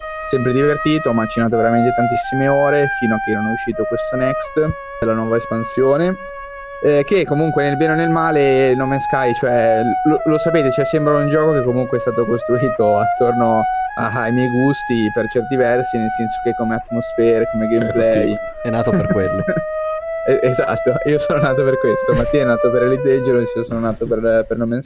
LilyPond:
\new Staff \with { instrumentName = "flute" } { \time 4/4 \tempo 4 = 81 dis''2 f''4 g''4~ | g''4 dis''4 cis''2~ | cis''4.~ cis''16 fis''2 gis''16~ | gis''8. fis''4 e''4 dis''4 cis''16~ |
cis''8. dis''8 f''8 fis''4 gis''4~ gis''16~ | gis''8. fis''2 e''4~ e''16~ | e''4 dis''2 e''4~ | e''8 d''8 c''4 d''4 b'4 | }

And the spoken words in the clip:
sempre divertito, ho macinato veramente tantissime ore fino a che non è uscito questo Next, la nuova espansione. Eh, che comunque nel bene o nel male No Man's Sky, cioè, lo, lo, sapete, cioè, sembra un gioco che comunque è stato costruito attorno ai miei gusti per certi versi, nel senso che come atmosfere, come gameplay. È nato per quello. esatto, io sono nato per questo. Mattia è nato per Elite Dangerous, io sono nato per, per No Man's